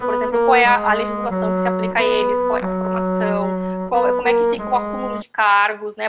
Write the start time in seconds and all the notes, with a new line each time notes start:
0.00 B3
0.31 A#3
0.63 G#3
1.29 F#3
1.95 B3
2.61 F#3
3.91 B3
4.23 A#3
4.57 G#3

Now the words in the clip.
Por exemplo, qual é a, a, legislação que se aplica a eles, qual é a formação, qual, como é que fica o acúmulo de cargos, né?